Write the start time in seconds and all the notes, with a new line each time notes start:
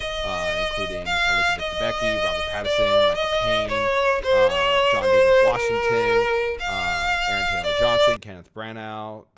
0.00 D#5
1.05 F5
1.58 D#5
2.64 D5
3.15 D#5
3.68 C#5
4.23 C5
4.49 C#5
5.01 C5
5.52 A#4
6.59 F5
7.63 D5